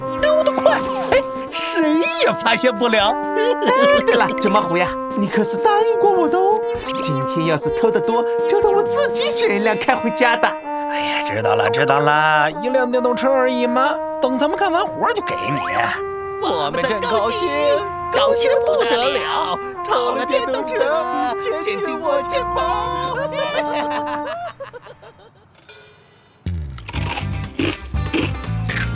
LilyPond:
\new Staff \with { instrumentName = "trombone" } { \time 4/4 \tempo 4 = 79 c'2 e'2 | d'4 c'2 ais4~ | ais4 c'4 ais2~ | ais4 dis'4 d'4 ais4 |
dis'8 d'8 dis'2. | f'4 g'4 f'2 | ais4 g'4 f'4 dis'8 f'8 | g'4 f'4. dis'8 d'4 | }